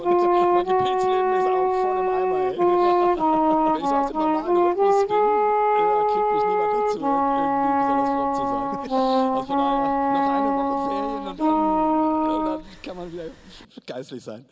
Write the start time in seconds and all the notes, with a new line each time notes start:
0.00 F4
0.63 F#4
2.53 F4
3.16 D#4
3.78 C#4
4.11 D#4
4.43 F4
4.74 G4
5.06 G#4
6.96 C#4
8.86 C4
9.44 C#4
11.35 D#4